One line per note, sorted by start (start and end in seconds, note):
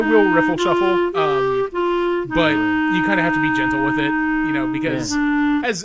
0.00 0.56 D#4
0.56 1.12 F4
1.12 1.69 G4
1.71 2.27 F4
2.27 5.07 D#4
5.07 5.64 D4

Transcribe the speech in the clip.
will riffle shuffle, um, but Really? you kind of have to be gentle with it, you know, because as